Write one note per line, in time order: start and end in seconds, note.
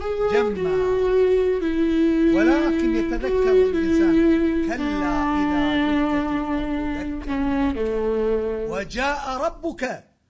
0.00 0.53 G#4
0.56 1.61 F#4
1.61 3.19 E4
3.21 3.72 F#4
3.72 4.76 E4
4.76 7.26 D4
7.27 7.75 C#4
7.75 8.80 A3